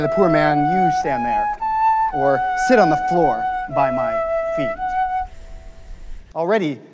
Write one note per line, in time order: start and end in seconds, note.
0.00 0.49 E5
0.49 1.02 F#5
1.03 1.56 G#5
1.59 2.10 A5
2.10 3.69 F#5
3.69 4.75 E5
4.75 5.28 F#5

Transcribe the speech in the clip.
the poor man, You stand there or sit on the floor by my feet. Already